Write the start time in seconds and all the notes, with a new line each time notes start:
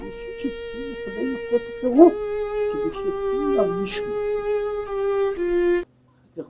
0.00 A#4
1.96 G#4
2.93 G4
3.91 G#4
4.86 G4
5.37 F4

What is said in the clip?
אנשים שצריכים לקבל מכות אחרות כדי שיתחילו להרגיש משהו. כך